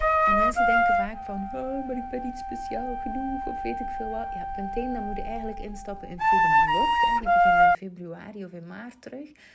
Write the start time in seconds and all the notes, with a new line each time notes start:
0.00 D#5
0.55 F5
1.06 G5
6.18 A5
6.67 A#5
7.25 F5